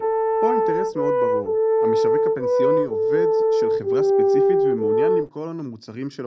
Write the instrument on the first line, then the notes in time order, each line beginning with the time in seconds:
horn
0.00 A4
0.95 B4
1.45 A4
2.39 B4
2.88 A4
3.83 G4
4.77 A4